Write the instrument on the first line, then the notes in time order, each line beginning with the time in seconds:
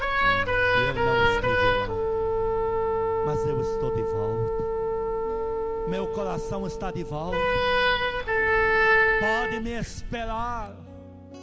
oboe
0.00 C#5
0.46 B4
0.95 A#4
1.42 B4
1.88 A4
7.31 B4
8.27 A4